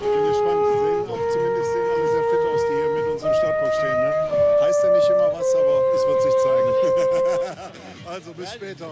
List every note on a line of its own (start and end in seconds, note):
0.00 1.07 G#4
1.09 3.22 A#4
3.22 4.29 D#5
4.30 5.37 D5
5.38 7.51 C5